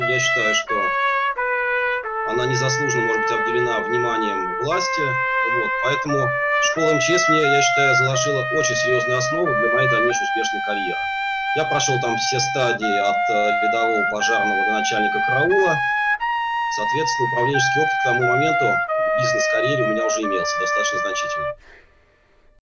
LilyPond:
\new Staff \with { instrumentName = "trumpet" } { \time 4/4 \tempo 4 = 89 e''4 cis''4 b'4 a'4~ | a'2. c''4~ | c''4 d''4 e''4 f''4 | dis''2 d''4 g''4~ |
g''2. f''4~ | f''4 g''2 gis''4 | ais''2 g''4 f''4 | dis''2 d''2 | }